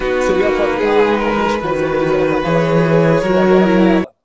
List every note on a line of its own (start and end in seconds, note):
0.00 0.39 B3
0.00 1.60 D#4
0.00 0.77 F#4
0.00 2.42 B4
0.42 0.81 A#3
0.77 1.62 G#3
0.77 1.17 G#4
1.18 1.59 A#4
1.62 2.43 D#3
1.62 2.44 F#4
1.62 3.21 B4
2.44 3.21 E3
2.44 3.24 G#4
2.44 4.04 C#5
3.21 4.03 F#3
3.21 3.65 F#4
3.21 4.02 A#4
3.65 4.04 E4